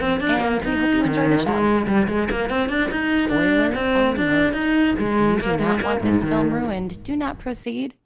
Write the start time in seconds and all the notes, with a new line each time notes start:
0.00 C4
0.20 D4
0.40 A#3
0.64 D#4
1.05 D#3
1.45 G#3
1.87 G3
2.07 G#3
2.30 A#3
2.49 C4
2.69 D4
2.91 D#4
3.29 D4
3.74 C4
4.16 D4
4.53 D#4
4.98 G#3
5.40 A#3
5.58 G#3
5.81 A#3
6.01 G#2
6.22 D#3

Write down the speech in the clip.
and we hope you enjoy the show. Spoiler alert. If you do not want this film ruined, do not proceed.